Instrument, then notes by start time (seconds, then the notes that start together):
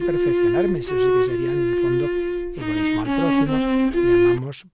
viola
0.00 F4
0.87 F#4
1.28 F4
2.61 D#4
3.05 C#4
3.46 C4
3.93 F4